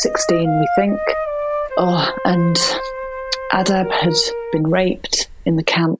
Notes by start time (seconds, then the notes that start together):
0.00 D#5
0.43 F5
0.86 D#5
1.26 D5
1.69 C5
3.81 A#4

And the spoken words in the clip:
16, we think. Oh, and Adab had been raped in the camp